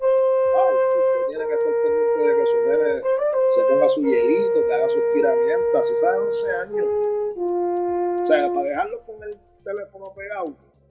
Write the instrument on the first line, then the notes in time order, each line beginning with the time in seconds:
horn
0.00 C5
1.35 A#4
3.02 C5
3.17 D5
3.33 C5
4.03 A#4
6.69 G#4
7.35 F4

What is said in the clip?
papá, usted tiene que estar pendiente de que su nene se ponga su hielito, que haga sus tiramientas, si sabe 11 años. O sea, para dejarlo con el teléfono pegado,